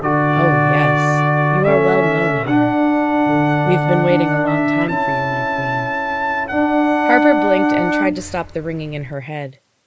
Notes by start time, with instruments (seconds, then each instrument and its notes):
0.00 tuba D3, trombone F#4, horn A4, trumpet D5
1.64 tuba A3, trombone C#4, trumpet E5
2.45 tuba D4, trombone D4, trumpet F#5
3.26 tuba D3
4.06 tuba D4
4.47 trumpet E5
4.88 tuba C#4, trombone E4, trumpet A5
6.47 trombone D4, tuba D4, trumpet F#5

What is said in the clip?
Oh, yes. You are well known here. We've been waiting a long time for you, my queen. Harper blinked and tried to stop the ringing in her head.